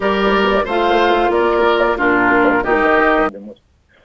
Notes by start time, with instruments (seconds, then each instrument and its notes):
0.00 bassoon G3, clarinet G4, oboe A#4, flute D5
0.64 bassoon A3, clarinet F4, oboe C5, flute F5
1.29 bassoon A#3, oboe A#4, flute D5
1.97 bassoon A#2, clarinet D4, oboe F4, flute A#4
2.63 bassoon D#3, clarinet D#4, oboe G4, flute D#5